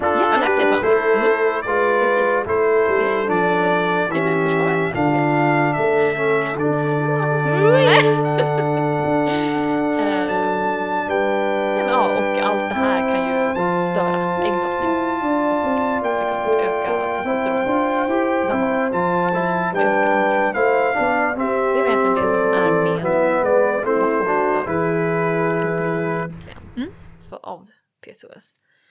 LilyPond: <<
  \new Staff \with { instrumentName = "trumpet" } { \time 4/4 \tempo 4 = 73 a'8 b'8 c''4 d''4 c''4 | d''4 e''4 f''4 e''4 | d''2 fis''2~ | fis''8 a''4 g''2~ g''8~ |
g''8 a''2. g''8~ | g''2. a''4 | g''4 f''4 e''4 d''4 | e''8 d''8 c''4 b'2 | }
  \new Staff \with { instrumentName = "horn" } { \time 4/4 f'8 g'8 a'4 b'4 a'4~ | a'4 g'4 f'4 a'4~ | a'1~ | a'4. b'2 c''8~ |
c''2~ c''8 d''4.~ | d''4 c''2. | b'4 c''8 d''8 g'4 a'4 | e'8 b'8 e'8 fis'8 gis'2 | }
  \new Staff \with { instrumentName = "trombone" } { \time 4/4 d'4 e'4 f'4 e'4 | d'4 cis'4 d'4. cis'8 | d'1~ | d'2.~ d'8 e'8~ |
e'8 f'2.~ f'8~ | f'4 e'8 f'8 g'8 e'8 f'8 e'8 | d'4 e'8 d'8 c'2 | b4 c'8 d'8 e'2 | }
  \new Staff \with { instrumentName = "tuba" } { \time 4/4 d'4 a4 gis4 a8 g8 | f4 e4 d4 a4 | d2. d'4~ | d'8 fis4 g2 c'8~ |
c'8 f4 f'8 e'8 d'8 c'8 ais8 | a8 ais8 c'8 d'8 e'8 c'8 f4 | g4 a8 b8 c'4 fis8 e8 | fis8 gis8 a4 e2 | }
>>